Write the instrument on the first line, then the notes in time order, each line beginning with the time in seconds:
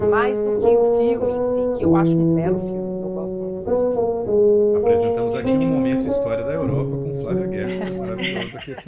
tuba
0.00 G#3
0.62 A#3
1.20 B3
1.82 E3
2.44 F#3
3.66 B3
3.95 A#3
4.26 G#3
4.82 A#3
5.44 C4
6.06 C#4
6.67 C#3
7.28 F#3